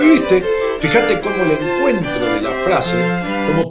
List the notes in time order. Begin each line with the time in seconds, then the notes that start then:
0.00 C4 G4 C5 E5
0.19 B4 D5
0.40 F4 A4 C5
0.60 E4 G4
0.79 D4 A4 D5 F5
1.20 E4 G4 C5 G5
1.60 F4 A5
2.01 B3 D4 D5 G5
2.21 F5
2.41 C4 G4 C5 E5
2.83 F3 A4 F5
3.20 G3 D4 B4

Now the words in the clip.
viviste. Fíjate cómo el encuentro de la frase, cómo